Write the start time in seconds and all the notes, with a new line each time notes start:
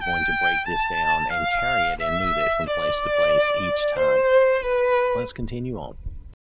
0.00 G5
0.65 A5
1.29 F5
1.99 E5
2.66 D5
3.96 C5
4.62 B4